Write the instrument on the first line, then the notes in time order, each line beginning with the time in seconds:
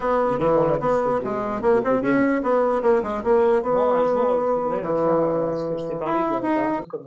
bassoon
0.00 B3
0.38 E3
0.79 B3
1.24 G#3
1.61 A#3
1.84 C4
2.01 C#4
2.43 B3
2.82 A#3
3.03 G#3
3.23 A#3
3.62 B3
4.81 E3
6.05 E4
6.42 D#4